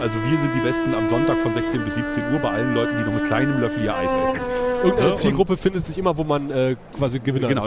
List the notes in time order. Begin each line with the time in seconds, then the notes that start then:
0.00 E4
1.75 D4
3.92 C4
4.38 B3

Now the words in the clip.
Also wir sind die Besten am Sonntag von 16 bis 17 Uhr bei allen Leuten, die noch mit kleinem Löffel ihr Eis essen. Irgendeine ne, Zielgruppe findet sich immer, wo man äh, quasi Gewinner Genau, ist.